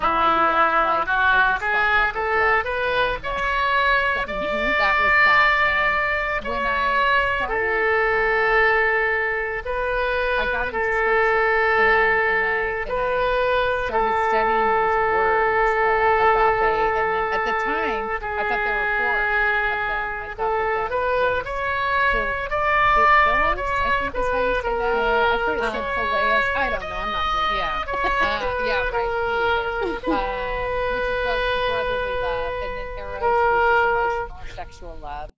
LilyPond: \new Staff \with { instrumentName = "oboe" } { \time 4/4 \tempo 4 = 56 e'4 fis'8 gis'8 a'8 b'8 cis''4 | d''2 cis''4 a'4~ | a'4 b'4 a'2 | b'4 a'2.~ |
a'4 gis'2 a'8 b'8 | cis''4 d''4 cis''8 b'8 ais'4 | cis''4 dis''4 cis''8 b'8 ais'4 | b'2. ais'4 | }